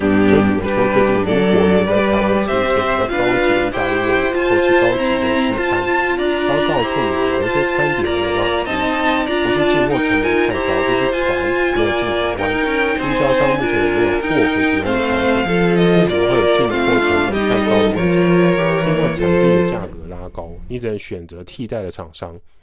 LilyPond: <<
  \new Staff \with { instrumentName = "violin" } { \time 4/4 \tempo 4 = 97 g'4 b'4 d''2 | e''4 f''4 g''4 a''4 | ais''4 a''4 ais''2 | a''4 ais''4 a''4 ais''8 a''8 |
g''8 gis''8 ais''4 gis''2 | g''4 gis''2 g''4 | f''4. dis''8 d''4 f''4 | dis''4 cis''2 c''4 | }
  \new Staff \with { instrumentName = "violin" } { \time 4/4 d'4 g'4 a'4 b'4 | c''4 b'4 c''2~ | c''2 d''4 c''4~ | c''4 d''4 dis''4 d''4 |
ais'4 c''2 d''4 | ais'4 c''4 ais'2 | c''4 a'4 ais'4 f'4 | g'8 a'8 ais'2 a'4 | }
  \new Staff \with { instrumentName = "viola" } { \time 4/4 b4 d'2 g'4~ | g'4 f'4 g'4 f'4 | c'4 f'2 g'4 | f'2 dis'4 f'4 |
dis'8 f'8 g'4 f'2 | dis'2 f'4 dis'4 | c'4 f'2 c'8 d'8 | dis'4 f'4 g'8 ais8 f'4 | }
  \new Staff \with { instrumentName = "cello" } { \time 4/4 g,4 g4 fis4 g4 | c'4 d'4 e'4 f'4 | e'4 f'4 d'4 e'4 | f'4 ais4 c'4 d'4 |
dis'4 e'4 f'4 ais4 | dis'8 cis'8 c'4 d'4 dis'4 | a4 f4 ais4 a4 | g4 f4 e4 f4 | }
>>